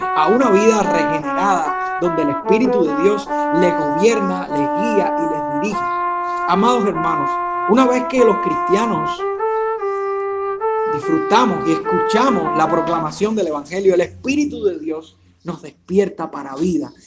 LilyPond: \new Staff \with { instrumentName = "trombone" } { \time 4/4 \tempo 4 = 147 fis'4 e'4 d'4 cis'4 | fis'4 e'4 a8 b8 cis'4 | d'2 cis'4 d'4~ | d'2 f'2 |
g'4 f'2 e'4 | f'2~ f'8 g'8 a'4 | g'2 a'4 g'4~ | g'4 a'4 g'8 f'8 e'4 | }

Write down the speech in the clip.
a una vida regenerada, donde el Espíritu de Dios les gobierna, les guía y les dirige. Amados hermanos, una vez que los cristianos disfrutamos y escuchamos la proclamación del Evangelio, el Espíritu de Dios nos despierta para vida.